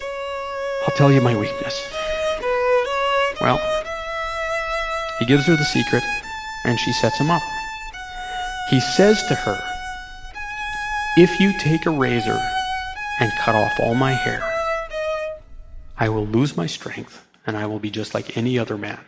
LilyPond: \new Staff \with { instrumentName = "violin" } { \time 4/4 \tempo 4 = 125 cis''1 | dis''4 b'4 cis''4 dis''4 | e''2. fis''4 | gis''4 a''2.~ |
a''8 fis''2.~ fis''8~ | fis''4. gis''2~ gis''8~ | gis''4 fis''2 gis''4~ | gis''4 fis''4 e''4 dis''4 | }